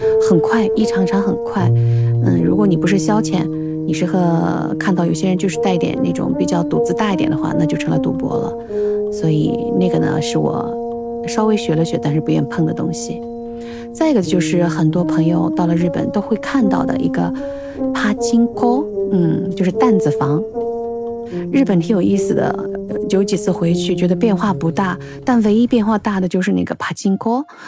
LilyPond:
\new Staff \with { instrumentName = "tuba" } { \time 4/4 \tempo 4 = 76 a4 ais4 ais,4 dis4~ | dis2. ais8 c'8 | d'8 ais8 dis'8 d'8 c'8 ais8 gis4 | ais1~ |
ais2 dis4 dis'4 | cis'4 c'4 cis'8 c'8 ais8 gis8 | g4 a4 ais4 f4 | g4 gis4 f4 cis4 | }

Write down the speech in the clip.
很快，一场场很快。嗯，如果你不是消遣，你是和看到有些人就是带点那种比较赌资大一点的话，那就成了赌博了。所以那个呢，是我稍微学了学，但是不愿碰的东西。再一个就是很多朋友到了日本都会看到的一个帕金科，嗯，就是弹子房。日本挺有意思的，有几次回去觉得变化不大，但唯一变化大的就是那个帕金科，